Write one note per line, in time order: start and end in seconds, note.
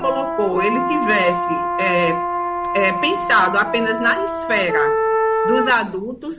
0.00 0.52 E4
0.55 3.63 F4
3.63 4.67 E4
4.67 5.70 A4